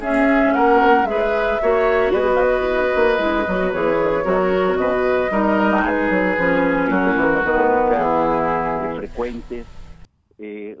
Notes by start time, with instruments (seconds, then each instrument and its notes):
0.00 bassoon C#4, clarinet C#4, oboe G#4, flute E5
0.53 bassoon A#3, oboe A#4, flute F#5
1.04 bassoon G#3, clarinet G#4, flute E5
1.10 oboe B4
1.61 bassoon A#3, clarinet F#4, oboe C#5
2.12 bassoon B3, oboe B4, flute D#5
2.95 bassoon A#3
3.17 bassoon G#3, clarinet E4
3.47 bassoon F#3, clarinet F#4
3.72 bassoon E3, clarinet G#4, flute C#5
4.23 bassoon F#3, clarinet F#4, oboe A#4
4.75 bassoon B2, oboe B4, flute D#5
5.30 bassoon G3, clarinet D#4, oboe A#4
5.83 bassoon G#3, oboe G#4, flute B4
6.10 bassoon F#3
6.37 bassoon F3, clarinet C#4
6.89 bassoon F#3, oboe F#4, flute A#4
7.15 bassoon E3
7.43 bassoon D#3, clarinet B3, flute B4
7.94 bassoon E3, oboe E4, flute G#4